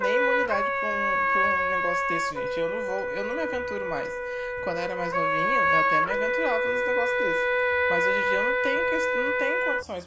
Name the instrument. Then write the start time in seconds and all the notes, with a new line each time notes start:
trumpet
0.00 B4
0.49 C#5
2.34 B4
5.12 C#5
6.09 B4